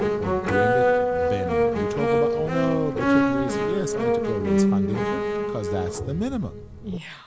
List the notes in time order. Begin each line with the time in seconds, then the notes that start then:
0.00 G#3
0.23 F#3
0.49 B3
1.48 A#3
1.74 G#3
1.98 A#3
2.47 C4
2.99 C#4
3.48 G#3
3.98 A#3
4.23 G#3
4.45 G3
4.95 G#3